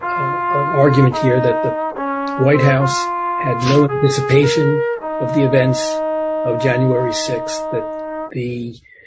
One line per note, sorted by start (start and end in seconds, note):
0.01 1.11 F4
1.11 1.95 D#4
1.96 2.50 C#4
2.50 2.78 C4
2.80 3.88 F4
3.88 4.42 G#4
4.42 4.97 A#4
5.01 8.31 D#4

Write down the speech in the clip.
uh, an argument here that the White House had no anticipation of the events of January sixth. That the